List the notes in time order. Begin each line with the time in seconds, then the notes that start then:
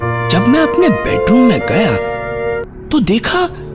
0.00 A#2 F4 A#4 D5
0.50 A#3
0.80 D#5
1.06 A3 C5 F5
1.57 A#3 A#4 D5